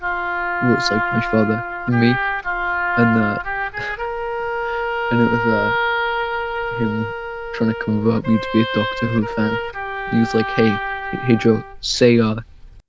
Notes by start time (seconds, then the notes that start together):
0.00 F4
1.91 G4
2.44 F4
3.44 G4
3.72 G#4
3.97 A#4
8.23 C5
9.21 A#4
9.73 G4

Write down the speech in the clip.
where it's like my father and me, and uh, and it was uh, him trying to convert me to be a Doctor Who fan. He was like, "Hey, hey, Joe, say uh,